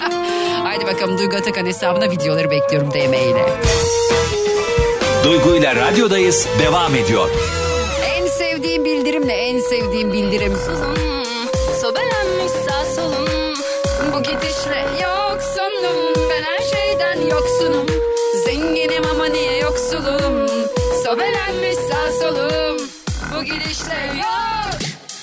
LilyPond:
\new Staff \with { instrumentName = "horn" } { \time 4/4 \tempo 4 = 84 f'4 ais'4. c''8 cis''4 | c''4 ais'4 gis'8 ais'8 c''4 | gis'8 ais'8 b'8 ais'4 b'8 cis''4 | b'1 |
c''2. cis''4~ | cis''2 b'4 cis''4 | b'4 ais'4 b'2 | cis''4 b'8 ais'8 b'2 | }